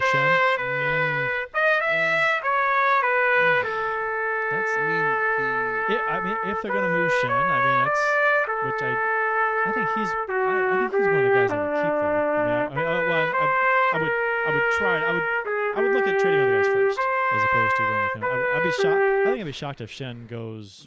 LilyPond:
\new Staff \with { instrumentName = "trumpet" } { \time 4/4 \tempo 4 = 99 c''4 b'4. dis''8 e''4 | cis''4 b'4 a'2~ | a'2. b'4 | cis''4 d''4 a'2~ |
a'4 fis'4 g'4 d'4~ | d'4 b'4 c''4 ais'4~ | ais'4. gis'8 g'2 | c''2 b'4 g'4 | }